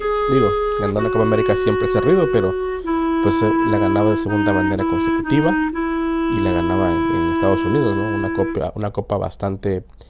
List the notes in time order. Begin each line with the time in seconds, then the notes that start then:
0.00 G#4
0.96 F#4
2.83 E4
4.26 D#4
4.76 E4
5.23 D#4
5.72 E4